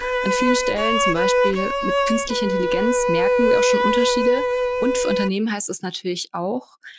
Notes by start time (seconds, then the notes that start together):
0.00 B4
0.76 C#5
1.15 B4
1.55 C#5
2.28 B4